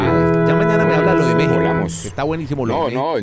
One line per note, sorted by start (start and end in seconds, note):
0.00 1.87 E3
0.00 1.85 E4
0.00 1.85 G#4
0.00 1.87 B4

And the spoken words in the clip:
Ya, es que ya mañana me Uy, habla lo de México. volamos. que está buenísimo lo de No, México.